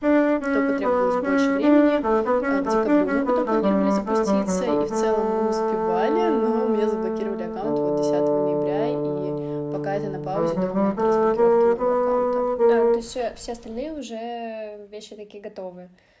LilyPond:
\new Staff \with { instrumentName = "bassoon" } { \time 4/4 \tempo 4 = 148 d'4 cis'4 b4 cis'4 | d'4 a8 b8 cis'8 a8 d'8 cis'8 | b8 a8 g4 a8 g8 fis8 d8 | a1~ |
a2~ a8. d4~ d16~ | d1~ | d4. e8 fis8 g8 a4 | ais4 b2 ais4 | }